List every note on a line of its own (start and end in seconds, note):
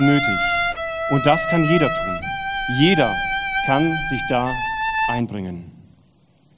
0.00 0.74 F5
0.75 2.21 E5
2.21 4.43 G5
4.45 5.19 A5